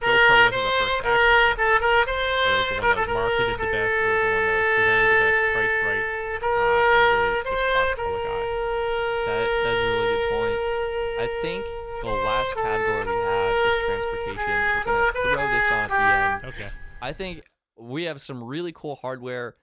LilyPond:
\new Staff \with { instrumentName = "oboe" } { \time 4/4 \tempo 4 = 117 ais'4 c''4 ais'4 a'8 ais'8 | c''4. ais'16 a'16 ais'4 a'4~ | a'1~ | a'8 ais'2 c''4 ais'8~ |
ais'1~ | ais'2.~ ais'8 c''8~ | c''8 a'4 ais'2~ ais'8 | gis'4 ais'8 b'8 gis'4 g'4 | }